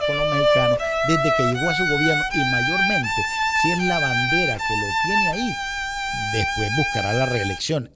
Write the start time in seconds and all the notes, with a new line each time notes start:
0.00 D5
0.79 E5
1.54 F#5
2.30 G5
3.03 A5
3.79 G5
4.58 A5
5.32 G5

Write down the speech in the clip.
con los mexicanos, desde que llegó a su gobierno y mayormente si es la bandera que lo tiene ahí después buscará la reelección.